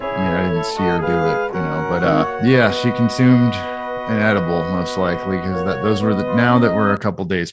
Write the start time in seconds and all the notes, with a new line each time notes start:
0.00 C#4 E4 G#4 C#5
0.25 B3
0.47 A3
0.54 A4
0.75 F#4 D#5
0.97 G#3 G#4 B4 F5
1.50 F#3 C#4 A#4 F#5
1.99 A#3 F#4 C#5
2.51 B3 B4 D#5
5.49 A#3 C#5
5.99 B3 B4 D#5
6.26 F4
6.47 C4 D#4 D#5